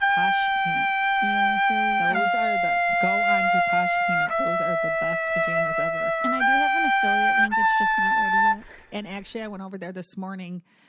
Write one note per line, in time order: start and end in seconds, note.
0.00 2.14 G5
2.14 4.28 F5
4.29 6.39 E5
6.39 7.47 G5
7.50 8.58 A5